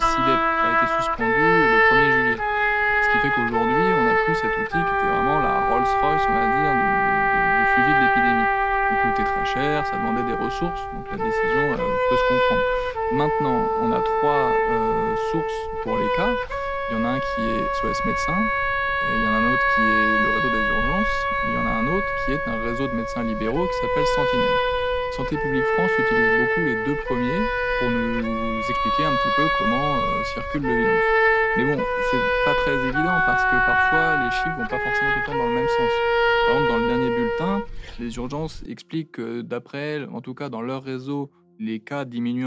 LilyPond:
\new Staff \with { instrumentName = "oboe" } { \time 4/4 \tempo 4 = 51 e'4 a'4 gis'4 a'4 | g'1~ | g'4. a'8 b'4 a'4~ | a'4. b'8 cis''2~ |
cis''1 | b'4. a'4. b'4 | cis''2 a'4 b'4 | fis'4. gis'8 ais'2 | }